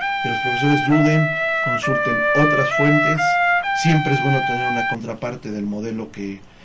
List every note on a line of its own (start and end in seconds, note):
0.00 0.90 G5
0.91 1.80 E5
1.82 2.70 D5
2.70 3.15 E5
3.17 3.61 F5
3.63 4.95 G5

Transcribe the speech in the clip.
Que los profesores duden, consulten otras fuentes. Siempre es bueno tener una contraparte del modelo que